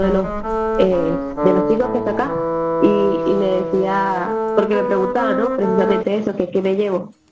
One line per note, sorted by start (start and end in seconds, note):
0.01 0.22 F#3
0.22 0.42 G#3
0.42 0.87 A3
0.90 1.35 C#3
1.35 1.79 D3
1.79 2.23 A2
2.24 4.23 E3
4.23 4.68 A3
4.70 5.15 B3
5.15 5.60 C4
5.60 6.03 A3